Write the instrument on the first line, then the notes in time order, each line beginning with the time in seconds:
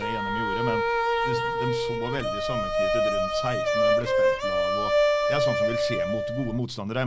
violin
0.00 A#4
2.20 D#5
3.66 D5
4.05 C5
4.39 D5